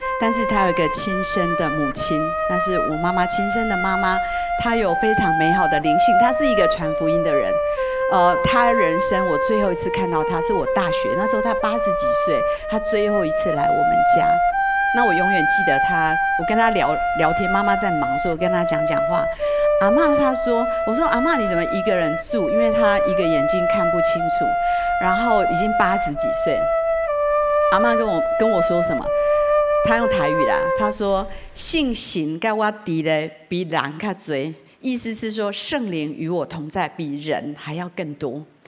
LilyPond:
\new Staff \with { instrumentName = "flute" } { \time 4/4 \tempo 4 = 62 c''4 d''4 dis''4 f''4~ | f''4 g''4 f''8 dis''8 d''4 | c''2 ais'4 c''4 | d''4 dis''4 f''4 g''4~ |
g''4 f''2 e''4 | d''4 e''2 d''4 | e''4 f''2 e''4 | d''4 e''4 d''4 c''4 | }